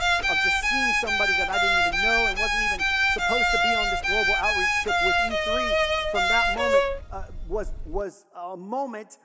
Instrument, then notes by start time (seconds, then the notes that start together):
violin
0.00 F5
0.22 G5
0.62 G#5
1.07 G5
1.52 F5
1.91 G5
2.36 G#5
2.78 G5
3.17 F5
4.03 G5
4.43 G#5
4.87 F5
5.30 D#5
6.14 F5
6.57 C#5